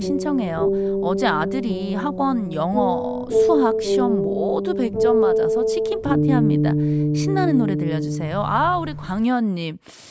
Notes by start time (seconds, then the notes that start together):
0.00 F#3
0.58 G3
1.66 F#3
2.73 B3
3.30 A3
3.84 G3
4.93 A3
6.05 D3